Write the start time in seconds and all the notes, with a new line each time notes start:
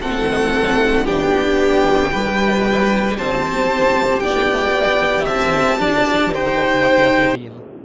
0.00 A3 C4 A4 F#5
1.04 B3 D4 G4 G5
2.11 G3 G4 B4
3.17 C4 C5 A5
4.19 B3 D5 G5
5.24 C4 E5 A5
5.79 D4 D5
6.32 D#4 C5 G5